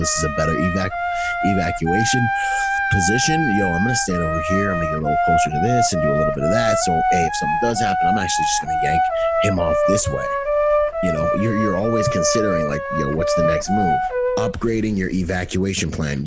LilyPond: \new Staff \with { instrumentName = "flute" } { \time 4/4 \tempo 4 = 132 dis''2 f''2 | g''1~ | g''4 dis''2 f''4 | fis''8 f''8 dis''4 e''4 fis''4 |
gis''4 fis''4 gis''4 fis''4 | e''4 d''4 cis''4 d''4 | e''8 d''8 cis''4 d''2 | cis''4 d''4 fis''4 b'4 | }